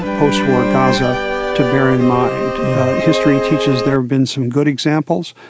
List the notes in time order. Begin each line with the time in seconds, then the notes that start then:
0.00 G3 D4 B4 G5
0.51 C5
1.01 B3 G4 D5
1.97 C4 C5 D#5
2.98 G#4